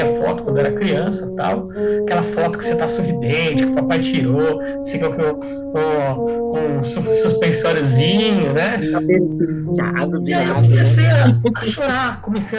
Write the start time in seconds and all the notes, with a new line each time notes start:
0.00 A#3
0.44 G#3
0.86 F#3
1.74 G#3
2.62 A#3
3.52 C4
4.39 C#4
6.15 A#3
7.03 A3
7.90 A#3
8.78 D#3
9.67 F3
10.55 A#2